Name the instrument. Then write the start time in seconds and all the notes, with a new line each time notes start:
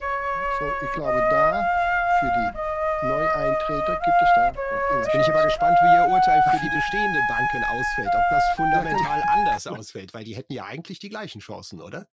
flute
0.00 C#5
1.03 D#5
1.51 F5
2.53 D#5
4.00 F5
4.55 C#5
5.05 D#5
5.58 F5
6.06 F#5
6.55 G#5
8.04 F5
8.57 G5
8.83 G#5
8.94 A#5
9.07 G#5